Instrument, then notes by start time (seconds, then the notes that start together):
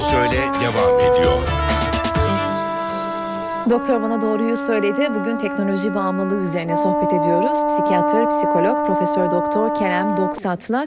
trombone
0.00 D4
0.34 C#4
0.72 B3
1.47 E4
3.71 C#4
6.66 D4